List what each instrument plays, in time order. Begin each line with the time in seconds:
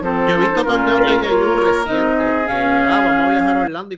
0.00 bassoon F3, clarinet C4, oboe A4, flute C5
0.34 clarinet C#4
0.50 clarinet D#4
0.62 bassoon A#2, clarinet C#4, oboe F4, flute A#4
1.23 bassoon A#3, clarinet F4, oboe A#4, flute C#5
1.84 bassoon C4, clarinet D#4, flute D#5
2.17 oboe G#4
2.44 clarinet C#4, bassoon C#4, flute F5